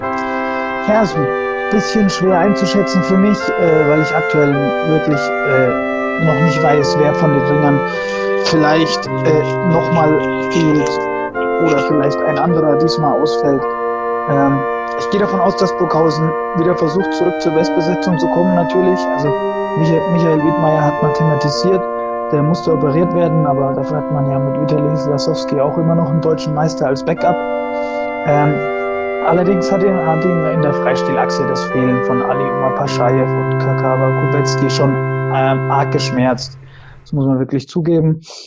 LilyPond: <<
  \new Staff \with { instrumentName = "trumpet" } { \time 4/4 \tempo 4 = 53 c''4 d''4 e''4 f''4 | g''8 f''8 e''4 d''2 | c''2 f''8 dis''8 d''4~ | d''2. g''4 |
a''4 ais''4 a''4 g''4~ | g''1 | f''2 e''4 d''4~ | d''4 c''2. | }
  \new Staff \with { instrumentName = "horn" } { \time 4/4 g'2 c''2 | d''4. c''4. b'4 | g'2 f'2 | ais'1 |
dis''4. d''2~ d''8 | c''1 | d''2 c''2 | b'4 g'2. | }
  \new Staff \with { instrumentName = "trombone" } { \time 4/4 e'4 g'2 a'4 | g'4. a'16 ais'16 a'4 g'8 f'8 | dis'4. d'8 c'4 ais4 | f'2. dis'4~ |
dis'8 f'8 g'4 f'2~ | f'4 e'2. | d'4 g'2 a'4 | g'8 f'8 e'2. | }
  \new Staff \with { instrumentName = "tuba" } { \time 4/4 c'4 b4 c'4 a4 | b4 c'4 f4 g4 | c4 c'8 ais8 a4 ais4~ | ais2. dis'8 d'8 |
c'4 g8 cis'8 d'8 a8 ais4 | c'1 | b2 c'4 f4 | g4 c2. | }
>>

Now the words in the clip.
Ja, ist ein bisschen schwer einzuschätzen für mich, äh, weil ich aktuell wirklich äh, noch nicht weiß, wer von den Ringern vielleicht äh, nochmal fehlt oder vielleicht ein anderer diesmal ausfällt. Ähm, ich gehe davon aus, dass Burghausen wieder versucht, zurück zur Bestbesetzung zu kommen, natürlich. Also Michael Wiedmeier hat mal thematisiert, der musste operiert werden, aber dafür hat man ja mit Vitali Slasowski auch immer noch einen deutschen Meister als Backup. Ähm, allerdings hat ihn, hat ihn in der Freistilachse das Fehlen von Ali Umar Paschajew und Kakawa Kubetski schon ähm, arg geschmerzt. Das muss man wirklich zugeben.